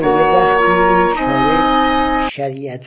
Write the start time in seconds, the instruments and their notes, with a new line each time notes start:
0.00 bassoon A#3, clarinet F#4, oboe C#5, flute F#5
0.57 clarinet F4, flute A#5
1.13 bassoon C4, clarinet D#4, oboe D#5, flute G#5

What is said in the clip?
یه وقتی این شارع شریعت